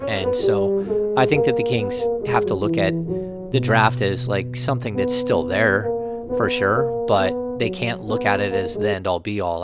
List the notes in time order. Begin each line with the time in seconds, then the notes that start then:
0.00 C#4
0.23 B3
0.41 G3
0.87 G#3
1.34 A#3
1.77 B3
1.98 A#3
2.21 G#3
2.44 F#3
2.61 E3
3.08 F#3
3.52 B2
4.95 B3
5.83 A#3
6.29 B3
6.74 A#3
7.18 B3
7.61 F#3
8.08 B3
8.50 A#3
8.74 G#3